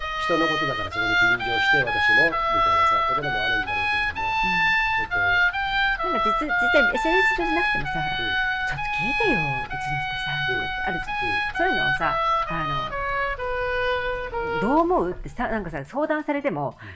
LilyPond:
\new Staff \with { instrumentName = "oboe" } { \time 4/4 \tempo 4 = 130 dis''2 f''4 g''4 | gis''4 e''2 fis''4 | gis''4 a''2 f''4 | g''4 e''4 f''4 a''4 |
gis''4 fis''2 gis''4~ | gis''4 fis''2. | gis''4 fis''4 e''4 dis''4 | cis''4 b'2 ais'4 | }